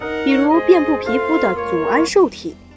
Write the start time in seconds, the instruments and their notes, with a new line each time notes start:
0.00 tuba D#4, trombone A#4, horn D#5, trumpet F#5
0.27 horn C#5
0.50 tuba G#3, trombone G#4, horn C5, trumpet D#5
1.05 tuba A3, trombone F4, trumpet F5
1.53 tuba A#3, horn A#4, trumpet C#5